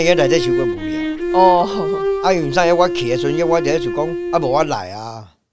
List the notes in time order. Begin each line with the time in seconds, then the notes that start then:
0.00 F4
0.77 D#4
1.19 F4
1.59 G4
2.38 F4